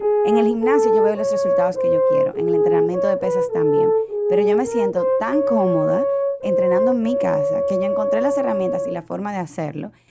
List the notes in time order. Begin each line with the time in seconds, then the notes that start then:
0.00 G#4
0.60 A4
1.14 C#5
1.74 C5
2.34 G#4
2.90 C#5
3.20 B4
3.49 A4
4.09 G#4
4.64 A#4
4.94 C5
5.22 C#5
6.40 C5
7.02 C#5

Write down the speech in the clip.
En el gimnasio yo veo los resultados que yo quiero, en el entrenamiento de pesas también pero yo me siento tan cómoda entrenando en mi casa que yo encontré las herramientas y la forma de hacerlo